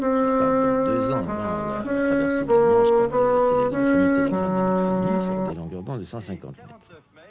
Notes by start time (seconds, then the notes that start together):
0.00 C4
1.27 G#3
1.84 C#4
2.47 A#3
3.10 B3
3.70 C#4
4.30 F#3